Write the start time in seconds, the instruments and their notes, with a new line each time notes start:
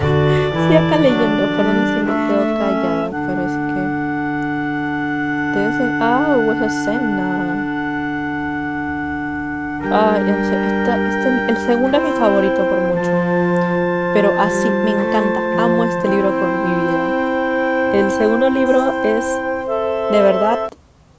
0.00 double bass D3, clarinet F#4 D5, horn A4
0.52 double bass E3, clarinet E4
1.02 double bass F#3, clarinet D4
1.55 double bass G3
2.07 double bass A3, clarinet E5
2.56 clarinet C#4
3.08 double bass D3, clarinet D4 F#5
9.79 double bass G3, horn A#4, clarinet G5
11.90 double bass C4, clarinet E4, horn C5
12.93 double bass F3, clarinet F4 A5
14.48 double bass G3
15.01 double bass A3
15.53 double bass F3
16.02 double bass C4, clarinet E4 G5
19.66 clarinet A4 E5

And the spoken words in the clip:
sí, acá leyendo. Perdón si me quedo callada, pero es que. Debe. Ah, hubo esa escena. Ay, esta, este, el segundo es mi favorito por mucho. Pero así, me encanta. Amo este libro con mi vida. El segundo libro es, de verdad,